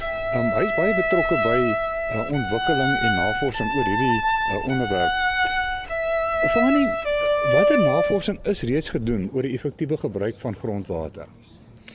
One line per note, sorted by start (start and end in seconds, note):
0.00 2.33 E5
2.33 3.50 F#5
3.53 4.68 A5
4.68 5.86 F#5
5.89 7.04 E5
7.04 8.22 D5